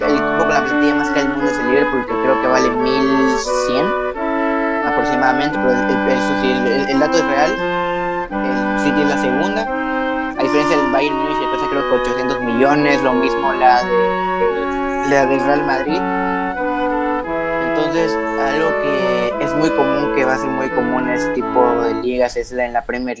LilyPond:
<<
  \new Staff \with { instrumentName = "flute" } { \time 4/4 \tempo 4 = 87 d''4 a'4 b'4 cis''8 d''8 | a'4 d''4 e''4 fis''4 | g''2. a''4 | g''2. ais''4~ |
ais''4 gis''2. | ais''4 gis''2 fis''4~ | fis''4 e''4 cis''4 d''4 | e''8 d''8 cis''4 b'4 a'4 | }
  \new Staff \with { instrumentName = "oboe" } { \time 4/4 fis'2 gis'4 a'4 | cis''4 b'4 a'2 | b'2 c''2 | b'2 c''4 d''4 |
dis''2 cis''2~ | cis''2~ cis''8 b'8 a'4 | b'8 a'8 gis'4 a'2 | b'4. a'4 gis'8 e'4 | }
  \new Staff \with { instrumentName = "clarinet" } { \time 4/4 a4 d'2 e'4 | g'4 fis'4 e'4 d'4~ | d'2 e'4 f'4 | d'2 dis'4 f'4 |
fis'2 f'8 dis'8 f'4 | fis'2 f'4 cis'4 | d'4 e'2 fis'4 | e'2 d'4 cis'4 | }
  \new Staff \with { instrumentName = "bassoon" } { \time 4/4 d4 d'8 cis'8 b4 a4~ | a4 b4 cis'4 d'4 | g2 c'4 f4 | g2 c'4 d'4 |
dis'4 b4 cis'8 b8 ais8 gis8 | fis4 cis'4 cis4 fis4 | b4 e4 a4 gis8 fis8 | gis4 a4 e4 a,4 | }
>>